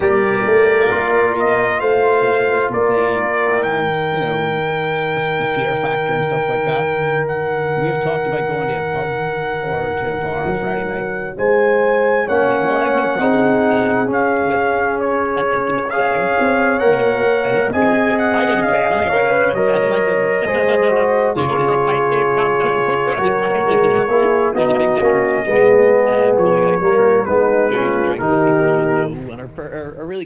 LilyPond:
<<
  \new Staff \with { instrumentName = "trumpet" } { \time 4/4 \tempo 4 = 66 d''4. dis''8 f''4 d''4 | g''1 | fis''1~ | fis''8 gis''4 fis''2 f''8~ |
f''8 cis''4 f''4 fis''4 gis''8 | fis''8 f''4 dis''2 cis''8~ | cis''2. dis''4~ | dis''4 cis''4 b'4 ais'4 | }
  \new Staff \with { instrumentName = "horn" } { \time 4/4 ais'2 c''4 ais'4~ | ais'1~ | ais'1~ | ais'8 c''4 cis''4 gis'4.~ |
gis'4. cis''2 dis''8~ | dis''4 cis''4. c''4 gis'8~ | gis'4. ais'4 gis'8 fis'4 | gis'4. ais'8 dis'8 f'8 g'4 | }
  \new Staff \with { instrumentName = "trombone" } { \time 4/4 g'4 f'2. | dis'1~ | dis'1~ | dis'4. cis'4 dis'4 cis'8~ |
cis'4. gis'4 ais'4 gis'8~ | gis'4 ais'16 b'16 ais'4 gis'8 fis'8 f'8~ | f'4. fis'4 e'8 dis'8 cis'8 | b4. ais8 b8 cis'8 dis'4 | }
  \new Staff \with { instrumentName = "tuba" } { \time 4/4 g8 a8 ais4 a4 ais4 | dis1~ | dis2.~ dis8 fis8~ | fis8 gis4 ais4 c'4 cis'8~ |
cis'2 c'8 ais4 c'8~ | c'8 cis'4 fis4 gis4 cis8~ | cis4. fis8 gis8 ais8 b8 ais8 | gis4 f8 g8 gis4 dis4 | }
>>